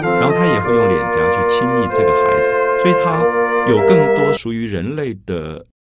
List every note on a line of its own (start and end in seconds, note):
0.00 0.62 F3
0.00 0.34 C4
0.00 0.63 A4
0.00 0.29 F5
0.29 3.75 F4
0.29 0.61 D#5
0.64 1.89 A#3
0.64 1.89 A#4
0.64 1.89 D5
1.89 3.16 A3
1.89 3.12 C5
3.12 3.75 A#3
3.12 4.37 A#4
3.12 3.74 D5
3.75 4.37 G3
3.75 4.37 A#3
3.75 4.37 E5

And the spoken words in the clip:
然后他也会用脸颊去亲昵这个孩子，所以他有更多属于人类的